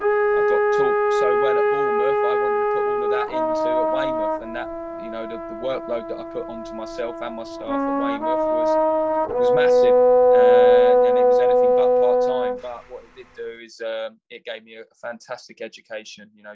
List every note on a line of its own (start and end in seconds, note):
0.00 3.27 G#4
3.30 4.39 D#4
4.39 7.66 E4
7.66 8.20 C#4
8.20 9.29 D#4
9.30 12.58 B3